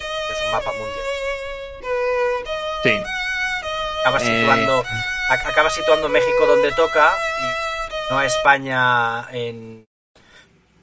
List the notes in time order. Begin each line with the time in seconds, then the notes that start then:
0.00 D#5
0.60 C#5
1.82 B4
2.45 D#5
3.04 F#5
3.62 D#5
4.22 E5
4.84 F#5
5.44 D#5
6.07 B4
6.68 E5
7.90 D#5